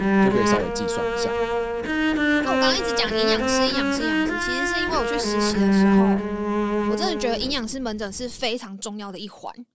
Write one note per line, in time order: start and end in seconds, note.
0.00 0.31 G3
0.31 0.60 G#3
0.60 1.84 A#3
1.86 2.16 D#4
2.16 2.44 D4
2.44 2.75 C4
2.75 3.06 A#3
3.09 3.39 A3
3.39 3.70 C4
3.71 4.00 C#4
4.00 4.28 D#4
4.28 4.90 F4
4.95 5.23 A#3
5.23 5.54 G#3
5.55 6.17 G3
6.17 7.41 G#3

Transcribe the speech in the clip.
就可以稍微计算一下。啊，我刚刚一直讲营养师，营养师，营养师，其实是因为我去实习的时候，我真的觉得营养师门诊是非常重要的一环。